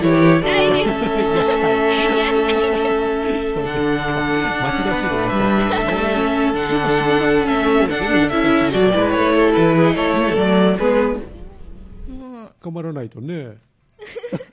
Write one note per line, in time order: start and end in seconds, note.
0.00 0.42 E3
0.00 0.41 E4
0.00 0.42 G4
0.00 0.42 C#5
0.42 0.86 D3
0.42 0.84 F#4
0.42 4.86 A4
0.42 0.83 D5
0.84 3.64 A3
0.84 3.62 C#4
0.84 3.64 E5
3.62 4.47 D3
3.62 6.11 D4
3.62 5.28 F#5
4.47 4.66 D4
4.66 4.86 C#4
4.89 5.08 B3
4.89 5.71 B4
5.08 5.29 A3
5.28 5.71 G3
5.28 6.52 E5
5.71 6.53 A3
5.71 8.92 A4
6.13 6.53 C#4
6.53 7.46 D3
6.53 7.46 D4
6.53 7.46 F#5
7.46 7.88 A3
7.46 7.87 C#4
7.46 7.88 E5
7.89 8.31 D4
7.89 8.29 F#5
8.29 8.72 C#4
8.29 8.70 E4
8.29 8.70 E5
8.70 8.94 F#3
8.70 8.91 F#4
8.70 9.09 D5
8.92 9.13 G#3
8.92 10.35 E4
8.92 9.34 B4
9.09 9.55 A3
9.09 9.50 C#5
9.34 9.76 A4
9.53 9.95 E3
9.53 9.94 B4
9.76 9.96 G#4
9.95 10.36 A3
9.95 10.77 A4
9.95 10.36 C#5
10.35 10.78 F#3
10.35 10.76 A3
10.35 10.77 D5
10.77 11.20 G#3
10.77 11.22 B3
10.77 11.18 G#4
10.77 11.20 B4